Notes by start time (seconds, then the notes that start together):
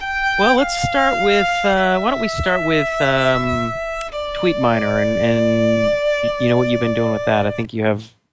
0.00 G5
0.58 F5
1.76 E5
4.12 D5